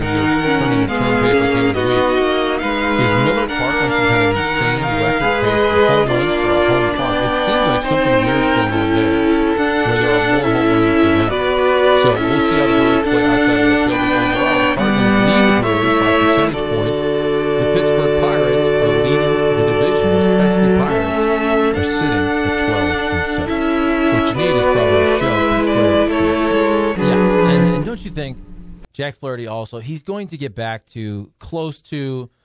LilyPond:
<<
  \new Staff \with { instrumentName = "violin" } { \time 4/4 \tempo 4 = 69 fis''4 f''4 dis''4 f''4 | fis''8 f''8 fis''8 f''8. dis''8. d''4 | g''2. fis''4 | e''4 d''4 e''4 fis''4 |
g''4 fis''4 e''4 d''4~ | d''1 | e''4 fis''2 e''4 | d''4 e''8 d''8 cis''4 b'4 | }
  \new Staff \with { instrumentName = "violin" } { \time 4/4 ais'4 gis'4 fis'4 b'4 | ais'2 b'4 f'4 | d''4 c''8 ais'8 a'2~ | a'4 b'4 a'2 |
b'8 cis''8 d''4 cis''4 a'4~ | a'1~ | a'1 | b'2 a'4 gis'4 | }
  \new Staff \with { instrumentName = "viola" } { \time 4/4 dis'8 cis'8 b8 cis'8 dis'2 | d'4 dis'4 gis'4 d'4~ | d'4 dis'4 e'4 d'4 | e'4 fis'4 e'4 d'4~ |
d'4 b4 e'4 fis'4~ | fis'1 | cis'4 d'2 e'4 | fis'4 e'2 d'4 | }
  \new Staff \with { instrumentName = "cello" } { \time 4/4 dis4 gis8 ais8 b8 ais8 gis4 | ais4 dis4 gis4 ais4 | b4 c'4 cis'4 d'4 | cis'4 b4 cis'4 d'4 |
b4 g4 a4 d4~ | d2. fis4 | a4 d'2 cis'4 | b8 a8 gis4 a8 gis8 fis8 f8 | }
>>